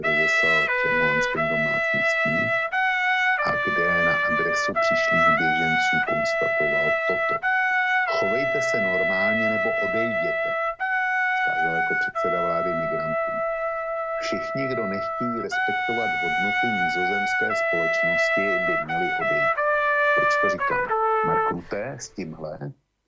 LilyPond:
\new Staff \with { instrumentName = "trumpet" } { \time 4/4 \tempo 4 = 89 e''4 b'4 e''2 | fis''4 d''2 e''4 | fis''4 e''2 fis''4 | e''1 |
fis''2 e''2~ | e''2. fis''4~ | fis''2 e''2 | fis''8 e''8 d''4. cis''16 b'16 a'4 | }